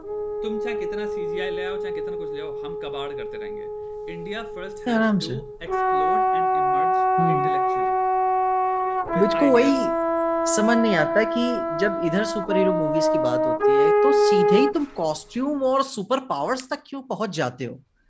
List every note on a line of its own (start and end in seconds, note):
0.00 5.66 G#4
5.67 9.06 F#4
9.08 12.47 E4
12.47 13.60 D#4
13.60 14.73 G#4